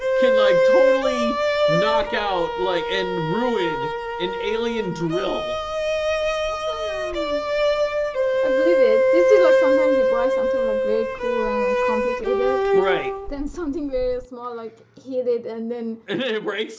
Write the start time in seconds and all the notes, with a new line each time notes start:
0.00 C5
1.02 D5
2.05 A#4
5.09 D#5
7.14 D5
8.14 C5
11.19 B4
12.24 G4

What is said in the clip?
can like totally knock out like and ruin an alien drill. I believe it. This is like sometimes you buy something like very cool and like complicated. Right. Then something very small like hit it and then and then it breaks.